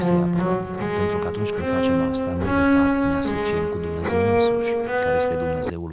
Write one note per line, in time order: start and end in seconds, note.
0.00 0.39 F3
0.39 0.79 F#3
0.80 1.60 G#3
1.60 2.41 C4
2.44 3.25 C#4
3.25 4.06 G#3
4.08 4.86 A#3
4.86 5.68 B3